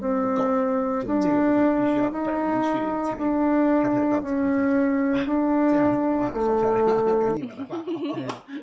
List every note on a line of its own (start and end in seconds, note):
0.00 1.05 C4
1.06 2.11 D4
2.11 3.17 D#4
3.17 4.22 D4
4.22 5.25 C#4
5.25 6.31 D4
6.33 7.37 A3